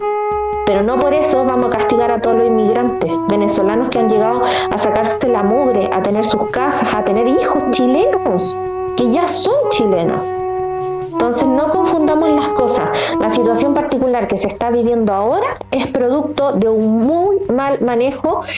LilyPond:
\new Staff \with { instrumentName = "saxophone" } { \time 4/4 \tempo 4 = 138 gis'2 fis'2 | gis'4 fis'2 e'4~ | e'4 fis'2 gis'4 | fis'2 gis'4 fis'4~ |
fis'1~ | fis'2 gis'4 fis'4~ | fis'4. e'8 dis'4 e'8 fis'8 | gis'2 e'2 | }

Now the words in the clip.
Pero no por eso vamos a castigar a todos los inmigrantes venezolanos que han llegado a sacarse la mugre, a tener sus casas, a tener hijos chilenos, que ya son chilenos. Entonces no confundamos las cosas. La situación particular que se está viviendo ahora es producto de un muy mal manejo